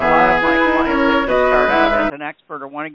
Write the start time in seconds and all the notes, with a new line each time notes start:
0.00 E3 B3 G#4 E5
0.40 E4 B4
0.64 D#4
0.84 C#4 A#4 C#5
1.25 B3 F#4 B4 D#5
1.67 G#3 E4 E5
1.94 D#4